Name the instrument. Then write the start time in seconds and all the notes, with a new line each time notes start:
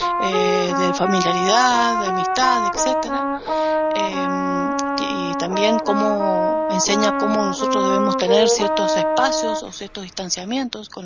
trombone
0.00 F4
0.31 G#4
0.66 C#4
1.02 F#4
1.72 F4
2.05 F#4
2.40 F4
2.76 D#4
3.06 C#4
3.48 D#4
4.11 C#4
5.52 D#4
5.84 C#4
6.18 D#4
6.88 C#4
7.57 C4
8.24 A#3
8.60 D#4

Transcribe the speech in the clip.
eh, de familiaridad, de amistad, etcétera. Em, y también cómo enseña cómo nosotros debemos tener ciertos espacios o ciertos distanciamientos con